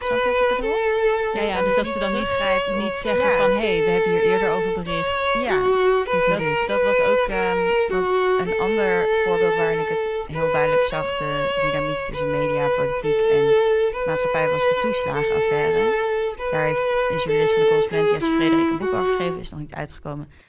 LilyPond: \new Staff \with { instrumentName = "violin" } { \time 4/4 \tempo 4 = 99 b'4 a'4. b'8 cis''4~ | cis''4 b'4 a'2 | cis''4 fis'4 b'8 ais'8 b'4 | ais'4 fis'4 a'2~ |
a'4 b'4 cis''2 | b'4. a'4. b'4~ | b'4 a'2 b'4~ | b'8 a'4 gis'8 e'4 fis'4 | }